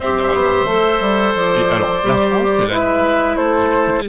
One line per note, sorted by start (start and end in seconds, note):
0.00 0.33 C4
0.00 0.67 G4
0.00 2.68 C5
0.00 1.33 E5
0.34 0.65 B3
0.65 0.99 A3
0.65 2.02 A4
1.00 1.34 G3
1.35 2.02 F3
1.35 2.71 D5
2.03 2.69 G3
2.03 2.70 G4
2.69 3.36 G#3
2.69 4.02 E4
2.69 3.37 B4
2.69 3.36 E5
3.36 4.02 A3
3.36 4.02 A4
3.36 4.02 C5